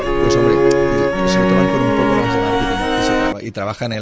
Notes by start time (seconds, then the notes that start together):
0.00 C#3 F4 G#4 C#5
1.11 F#3 C#4 A#4
1.71 G#3
2.24 A#3 F#5
2.80 C4 D#4